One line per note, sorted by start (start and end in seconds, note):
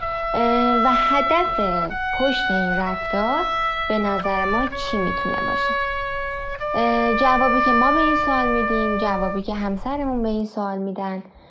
0.00 1.87 E5
1.89 2.83 F#5
2.86 4.23 E5
4.23 4.70 D5
4.70 6.58 C#5
6.59 9.40 D5